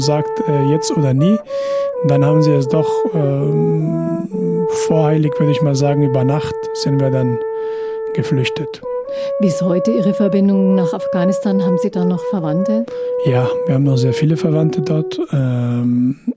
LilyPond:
\new Staff \with { instrumentName = "horn" } { \time 4/4 \tempo 4 = 126 a'2~ a'8 d''8 cis''4 | b'4. a'4 gis'16 fis'16 gis'4 | e'4 a'2 b'4 | a'1~ |
a'2~ a'8 b'8 cis''4~ | cis''2 b'4 cis''4 | b'4 a'8 b'8 cis''4 b'4~ | b'4 ais'4 fis'2 | }